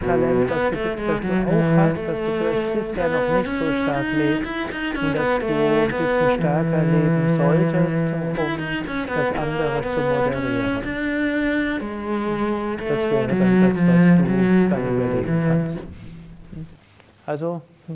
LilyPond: \new Staff \with { instrumentName = "cello" } { \time 4/4 \tempo 4 = 122 b,4 b8 a8 gis8 fis8 e4 | a2 b4 cis'4 | dis'4 e'8 dis'8 cis'8 b8 a4 | b4 e2.~ |
e4 e'8 dis'8 cis'8 b8 ais4 | b4 cis'4 d'2 | gis2 a4 fis4 | f4 fis4 b,4 e4 | }